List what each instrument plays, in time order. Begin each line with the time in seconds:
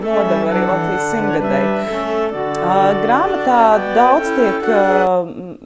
0.00 cello A3, saxophone C#4, clarinet A4 E5
0.25 cello G3
0.45 cello F#3, saxophone D4, clarinet F#5
0.71 cello E3
0.95 cello D3
1.19 clarinet B4
1.29 clarinet C#5
1.38 cello G3, clarinet B4 E5
1.85 cello A3, saxophone C#4, clarinet A4
2.30 cello D3, saxophone F#4, clarinet D5
3.26 cello D4
3.49 cello C#4
3.71 cello B3, clarinet D5 G5
4.16 cello C#4, saxophone E4, clarinet A4
4.61 cello D4, saxophone F#4, clarinet F#5
4.85 saxophone G#4, clarinet B4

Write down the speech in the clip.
nodeva arī Latvijas simtgadēji. Uh, grāmatā daudz tiek, uh,